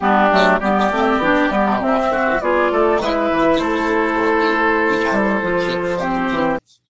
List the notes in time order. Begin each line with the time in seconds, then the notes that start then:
0.00 G3 B3 D4 G4
0.31 F#3 A3
0.59 G3 B3 G4 D5
0.91 A3 C4
1.17 B3 D4
1.50 G3 B3
1.79 C4 E5
2.11 F#4
2.41 B3 F4 G#4 D5
2.71 A3 A4
3.00 G#3 E4 B4 E5
3.31 E3
3.58 A3 A4 C5
5.11 G3
5.42 F3 F4
5.98 C4 G4
6.30 E3